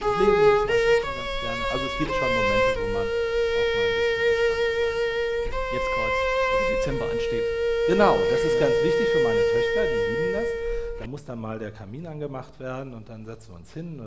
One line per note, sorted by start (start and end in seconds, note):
0.01 0.68 G#4
0.68 1.02 A#4
1.02 2.06 C#5
2.08 2.75 C5
2.75 5.51 A#4
5.51 6.89 C5
6.90 11.03 A#4